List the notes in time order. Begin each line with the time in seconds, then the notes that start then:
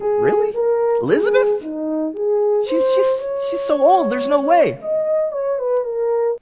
0.00 G#4
0.54 A#4
1.07 G#4
1.61 D#4
2.14 G#4
2.66 C5
3.18 C#5
4.81 D#5
5.32 C#5
5.58 B4
5.84 A#4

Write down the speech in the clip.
really? Elizabeth? She's, she's, she's so old, there's no way.